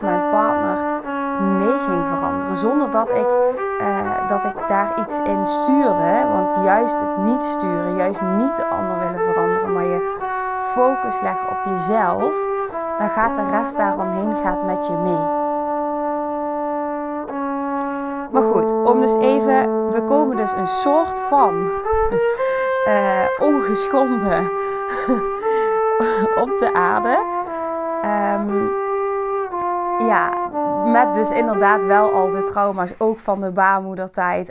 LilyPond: \new Staff \with { instrumentName = "trombone" } { \time 4/4 \tempo 4 = 59 d'4 cis'2 b8 g'8 | fis'8 e'8 d'2. | e'4 a'8 g'8 fis'2 | g'8 e'8 cis'8 d'16 e'16 d'2~ |
d'4 cis'4 a2 | fis'4 g'8 a'16 ais'16 c''4 g'4~ | g'4 a'4 g'8 f'8 e'4 | g'4 f'4 d'4 g'4 | }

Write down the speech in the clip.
mijn partner mee ging veranderen. Zonder dat ik, uh, dat ik daar iets in stuurde. Want juist het niet sturen, juist niet de ander willen veranderen, maar je focus leggen op jezelf, dan gaat de rest daaromheen gaat met je mee. Maar goed, om dus even, we komen dus een soort van uh, ongeschonden op de aarde. Um, ja, met dus inderdaad wel al de trauma's, ook van de baarmoedertijd